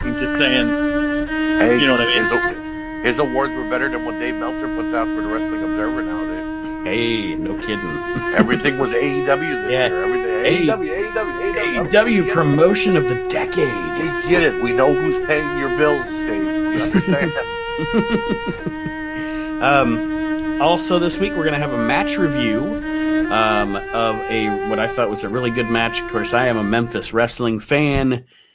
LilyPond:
\new Staff \with { instrumentName = "cello" } { \time 4/4 \tempo 4 = 71 d'4. dis'8 f'4 dis'4~ | dis'1~ | dis'4 f'4 fis'2~ | fis'4 f'4 fis'2 |
f'4 fis'4 f'4 dis'4 | ais'2 dis'2~ | dis'4 d'2 dis'8 f'8 | g'2 f'2 | }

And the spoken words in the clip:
himself. I'm just saying. Hey, You know what I mean? His, his awards were better than what Dave Meltzer puts out for the Wrestling Observer nowadays. Hey, no kidding. Everything was AEW this Yeah. year. Everything A- AEW, AEW, AEW. AEW get it. promotion of the decade. We get it. We know who's paying your bills, Dave. We understand. um, also, this week we're going to have a match review um, of a what I thought was a really good match. Of course, I am a Memphis wrestling fan.